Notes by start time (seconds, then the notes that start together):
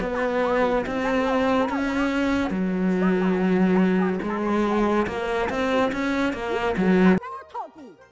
0.00 B3
0.86 C4
1.69 C#4
2.50 F#3
4.22 G#3
5.07 A#3
5.49 C4
5.92 C#4
6.33 A#3
6.77 F#3